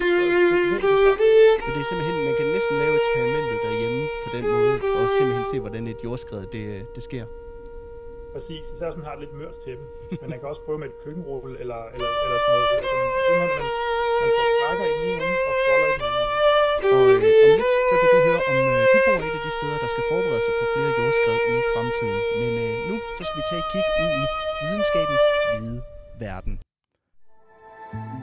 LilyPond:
\new Staff \with { instrumentName = "violin" } { \time 4/4 \tempo 4 = 75 f'4 g'8 a'8 ais'2~ | ais'4. gis'8 g'4 ais'4~ | ais'1~ | ais'2. d''4 |
c''4 ais'2 c''4 | d''4 g'8 a'8 b'4 c''4 | ais'1~ | ais'4 dis''2 d''4 | }